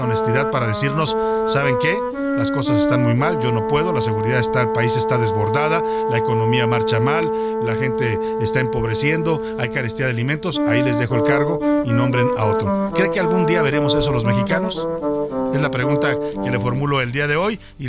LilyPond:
\new Staff \with { instrumentName = "bassoon" } { \time 4/4 \tempo 4 = 114 a4 gis4 a4 b4 | cis'4 d'4 a2~ | a1~ | a1~ |
a1 | d'4 d4 d'8 cis'8 b8 a8 | g8 e8 a4 d4 g8 fis8 | e8 d8 c4 d4 g,4 | }